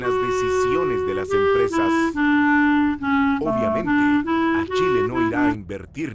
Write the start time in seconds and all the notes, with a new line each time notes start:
0.01 F#4
1.27 G4
1.69 E4
2.13 D4
2.99 C#4
3.42 A3
3.83 D4
4.23 E4
4.67 F#4
5.11 E4
5.32 D4